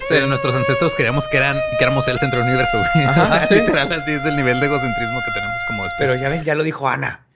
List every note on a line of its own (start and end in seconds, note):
0.00 1.07 C#5
1.09 2.15 D#5
2.15 3.22 F5
3.22 3.73 D#5
3.73 6.41 F5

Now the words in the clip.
este, nuestros ancestros creíamos que eran, que éramos el centro del universo, güey. Ajá, o sea, sí. literal, así es el nivel de egocentrismo que tenemos como especie. Pero ya ven, ya lo dijo Ana.